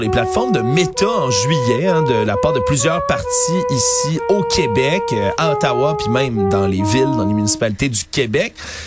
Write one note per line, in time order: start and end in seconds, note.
0.00 0.92 F#4
0.94 1.81 B4
1.81 2.27 A#4
2.30 2.76 B4
2.76 3.21 C#5
3.21 4.12 B4
4.14 5.38 A#4
5.38 6.30 G#4
6.31 6.73 G4
6.73 7.65 D#4